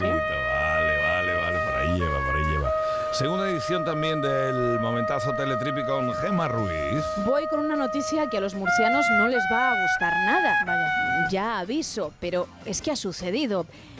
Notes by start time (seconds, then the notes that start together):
0.00 D#5
1.99 C#5
2.63 D#5
8.64 F5
9.32 F#5
9.99 G#5
10.66 F#5